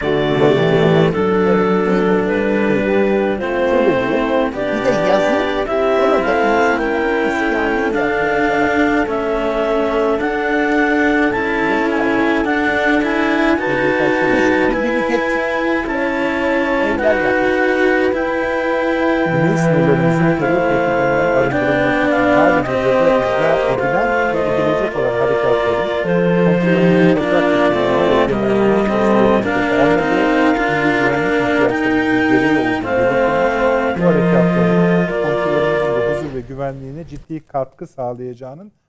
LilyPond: <<
  \new Staff \with { instrumentName = "clarinet" } { \time 4/4 \tempo 4 = 53 d''4 a'4 b'4 c''4 | d''4 e''8 f''8 g''4 f''4 | e''4 fis''4 a''8 gis''8 fis''8 gis''8 | a''4 gis''4 a''4 fis''4 |
g''2 f''4 g''8 f''8 | dis''4 f''8 dis''8 d''4 c''4 | d''4 dis''4 f''2 | g''4 f''4 dis''4 d''4 | }
  \new Staff \with { instrumentName = "horn" } { \time 4/4 fis'8 g'8 a'4. g'8 f'8 e'8 | d'4 g'8 a'8 ais'8 a'4.~ | a'1 | b'2 cis''4 b'4~ |
b'2 c''4 d''4 | c''2 ais'4 a'8 g'8 | f'4 g'8 a'8 ais'2~ | ais'4 c''4 ais'8 a'8 ais'4 | }
  \new Staff \with { instrumentName = "cello" } { \time 4/4 a4 d'2 c'4 | g'4 e'2 d'4 | cis'4 d'4 e'4 d'8 e'8 | fis'4 e'2 fis'4 |
e'2. d'4 | g'4 f'2~ f'8 dis'8 | d'8 c'8 ais8 c'8 d'8 dis'8 f'8 d'8 | dis'4 c'4 f'2 | }
  \new Staff \with { instrumentName = "cello" } { \time 4/4 d8 e8 fis4 g4 a4 | b4 c'4 cis'4 d'4 | a4 d'4 cis'4 d'4 | dis'4 e'4 cis'4 dis'4 |
e'4 e4 a4 b4 | c'8 ais8 a4 ais4 f4 | ais8 a8 g4 ais8 c'8 d'8 ais8 | dis'4 a4 f4 ais4 | }
>>